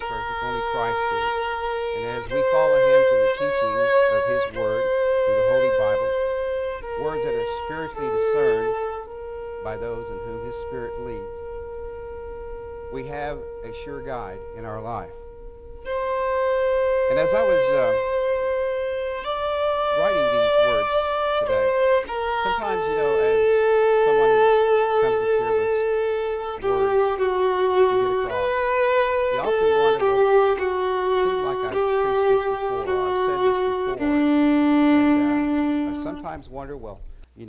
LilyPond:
\new Staff \with { instrumentName = "violin" } { \time 4/4 \tempo 4 = 53 ais'2 c''4 cis''4 | c''2 ais'4 a'4 | ais'1~ | ais'2 c''2~ |
c''4 d''2 c''8 ais'8 | a'2.~ a'8 g'8 | fis'4 b'4 a'8 g'8 fis'4 | g'4 fis'4 d'2 | }